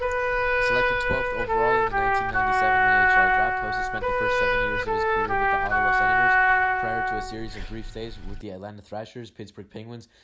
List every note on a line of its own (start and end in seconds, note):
0.00 1.48 B4
1.48 1.90 A4
1.91 2.32 G4
2.32 4.01 F#4
4.01 4.86 B4
4.86 5.28 A4
5.28 5.69 G4
5.69 7.38 F#4